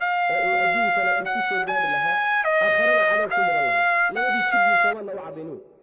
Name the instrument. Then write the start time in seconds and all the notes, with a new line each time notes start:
trumpet
0.00 F5
1.24 F#5
1.66 G#5
2.44 D#5
3.30 F5
4.15 F#5
4.51 F5